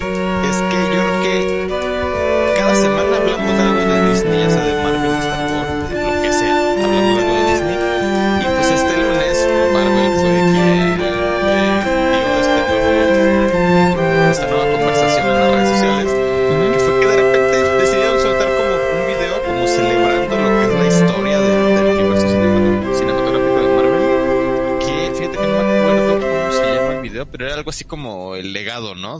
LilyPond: <<
  \new Staff \with { instrumentName = "violin" } { \time 4/4 \tempo 4 = 71 cis''2 d''2 | e''4 fis''2 a''4 | ais''8 a''8 g''2 a''4~ | a''4 g''2. |
a''8 g''8 f''2 e''4~ | e''2. f''4 | e''8 d''2~ d''8 c''4~ | c''2 d''4 e''4 | }
  \new Staff \with { instrumentName = "violin" } { \time 4/4 ais'2 b'2 | a'2. d''4~ | d''2 c''2~ | c''8 d''16 e''16 d''4 c''2~ |
c''4. d''8 c''8 b'8 c''4~ | c''1~ | c''2 b'4 g'4~ | g'2 b'4 c''4 | }
  \new Staff \with { instrumentName = "viola" } { \time 4/4 fis'2. g'4 | cis'4 d'2 f'4~ | f'2 e'4 f'4~ | f'2 e'8 d'8 e'4 |
f'8 g'8 a'4 g'2~ | g'2. f'4 | a'4 g'4. f'8 e'4~ | e'2 g'2 | }
  \new Staff \with { instrumentName = "cello" } { \time 4/4 fis2 b8 a8 g8 a8 | g8 fis8 e8 d4. d'4 | g8 a8 ais8 g8 c'8 ais8 a8 g8 | f4 ais8 g8 c'8 ais8 a8 g8 |
f8 e8 d4 g4 c4~ | c2 ais4 a4 | g8 f8 g4 g,4 c4~ | c2 g4 c'4 | }
>>